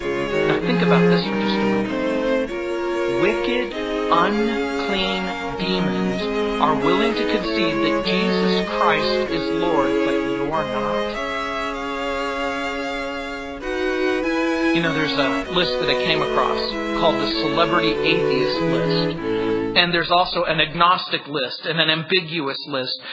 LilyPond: <<
  \new Staff \with { instrumentName = "violin" } { \time 4/4 \tempo 4 = 97 cis''4 gis'4 ais'4 c''4 | cis''2 dis''4 f''4~ | f''4 dis''2 e''8 dis''8 | cis''4 dis''2 cis''4~ |
cis''4 dis''4 e''4 f''4~ | f''2 fis''4 gis''4 | fis''8 e''8 dis''2 e''4 | cis''4 b'2 a'4 | }
  \new Staff \with { instrumentName = "violin" } { \time 4/4 f'8 fis'8 gis'4 dis'2 | ais'2 gis'2 | ais'2 gis'2 | cis''2 c''4 gis'4~ |
gis'4 c''4 cis''2~ | cis''2 b'2 | cis''4 b'2. | a'2 gis'4 e'4 | }
  \new Staff \with { instrumentName = "viola" } { \time 4/4 gis4 cis'2 c'4 | f'2 dis'4 cis'4~ | cis'2 c'4 cis'8 dis'8 | e'4 a'4 gis'8 fis'8 e'4~ |
e'4 gis'2.~ | gis'2 fis'4 e'4 | cis'4 fis'2 e'4~ | e'4 fis'4 e'8 d'8 cis'4 | }
  \new Staff \with { instrumentName = "cello" } { \time 4/4 cis8 dis8 f4 g4 a4 | ais2 c'4 cis'4 | ais4 fis4 gis4 cis'8 b8 | a8 gis8 fis4 gis4 cis'4~ |
cis'4 gis4 cis'2~ | cis'2 dis'4 e'4 | ais4 b4 a4 gis4 | a4 d4 e4 a,4 | }
>>